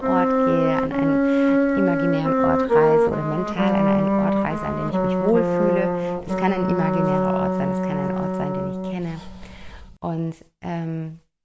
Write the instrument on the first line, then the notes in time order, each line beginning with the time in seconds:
bassoon
0.00 C4
0.89 C#4
2.23 C4
2.68 A#3
3.09 G#3
3.56 G3
4.48 G#3
4.91 F#3
5.31 F3
6.28 F#3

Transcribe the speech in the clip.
Ort gehe, an einen imaginären Ort reise oder mental an einen Ort reise, an dem ich mich wohlfühle. Das kann ein imaginärer Ort sein, das kann ein Ort sein, den ich kenne. Und ähm,